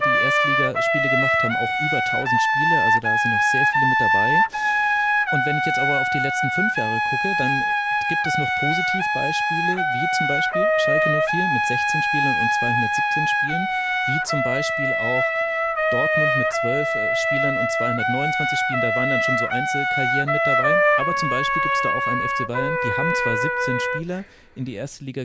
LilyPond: \new Staff \with { instrumentName = "trumpet" } { \time 4/4 \tempo 4 = 80 d''4 e''4 fis''4 a''4 | gis''4 a''4 gis''4 fis''4~ | fis''4 gis''2 fis''4 | gis''4 fis''4 dis''4 gis''4~ |
gis''2 fis''4 e''4~ | e''4 dis''4 e''2 | fis''4 e''4 fis''4 e''8 d''8 | cis''2 b'2 | }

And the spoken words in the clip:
die Erstligaspiele gemacht haben, auch über 1000 Spiele. Also da sind noch sehr viele mit dabei. Und wenn ich jetzt aber auf die letzten fünf Jahre gucke, dann gibt es noch Positivbeispiele, wie zum Beispiel Schalke 04 mit 16 Spielern und 217 Spielen, wie zum Beispiel auch Dortmund mit 12 äh, Spielern und 229 Spielen, da waren dann schon so Einzelkarrieren mit dabei. Aber zum Beispiel gibt es da auch einen FC Bayern, die haben zwar 17 Spieler in die erste Liga